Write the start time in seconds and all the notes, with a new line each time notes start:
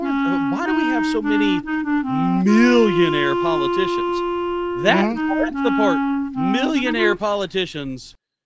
0.00 C#4
0.61 D#4
1.20 D4
1.63 D#4
1.83 D4
2.02 C4
2.45 F4
5.11 D#4
5.50 C#4
6.31 C4
6.72 C#4
6.83 D#4
6.95 F4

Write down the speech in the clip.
are why do we have so many millionaire politicians. That Mhm. that's the part. Millionaire politicians